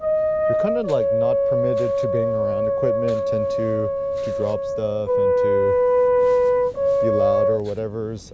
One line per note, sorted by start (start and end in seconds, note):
0.00 0.83 D#5
0.83 5.04 C#5
5.04 6.73 B4
6.74 7.58 C#5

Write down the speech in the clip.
you're kind of like not permitted to bang around equipment and to to drop stuff and to be loud or whatever's.